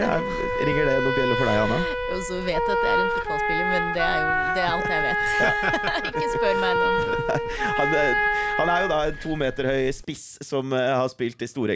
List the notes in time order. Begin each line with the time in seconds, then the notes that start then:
0.00 B4
2.52 A#4
3.25 G#4
3.97 F#4
4.68 G#4
6.12 A#4
7.57 G#4